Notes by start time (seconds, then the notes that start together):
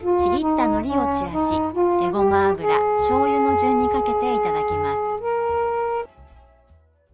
0.00 F4
0.39 D#4
0.84 C#4
1.29 D#4
1.72 F4
2.13 G4
2.59 G#4
5.20 A#4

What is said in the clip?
ちぎった海苔を散らし、えごま油醤油の順にかけていただきます